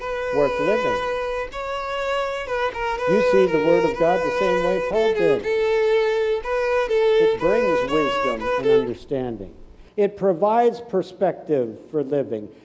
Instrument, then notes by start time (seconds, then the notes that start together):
violin
0.00 B4
1.52 C#5
2.47 B4
2.73 A#4
2.98 B4
3.46 A#4
3.94 B4
4.94 A4
5.15 G#4
5.43 A4
6.43 B4
6.88 A4
7.39 B4
7.87 C#5
8.40 B4
8.63 A4